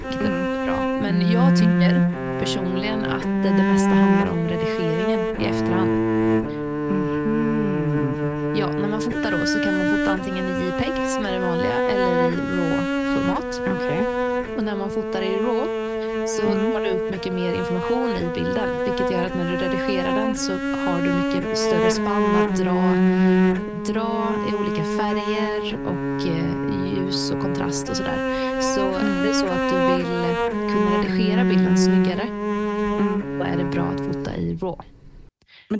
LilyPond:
\new Staff \with { instrumentName = "cello" } { \time 4/4 \tempo 4 = 56 c'4 f4 c4 g4 | a4 a,4 d2~ | d8 d'4 c'4 b4 cis'8~ | cis'8 b4 a2~ a8 |
ais4 b4 c'4 cis'4 | a8 gis8 fis4 gis2 | cis2 c'4 cis'8 c'8 | ais8 gis8 fis4 gis4 cis4 | }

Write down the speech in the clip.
vilket är Mm. bra. Men jag tycker personligen att det, mesta handlar om redigeringen i efterhand. Mhm. Ja, när man fotar då så kan man fota antingen i JPEG, som är det vanliga, eller i RAW-format. Okej. Och när man fotar i RAW så Mm. tar du upp mycket mer information i bilden, vilket gör att när du redigerar den så har du mycket större spann att dra, dra i olika färger och eh, ljus och kontrast och sådär. Så Mm. är det så att du vill kunna redigera bilden snyggare, Mm. då är det bra att fota i RAW. Men